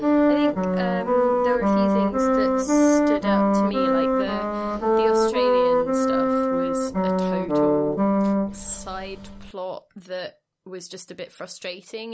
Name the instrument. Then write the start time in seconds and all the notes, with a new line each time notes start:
bassoon
0.00 D4
0.55 F#3
1.04 B3
1.60 G3
2.11 C4
2.66 D4
3.22 G3
3.72 C4
4.26 G#3
4.80 A3
5.31 B3
5.84 C4
6.94 F#3
7.46 D3
7.95 G3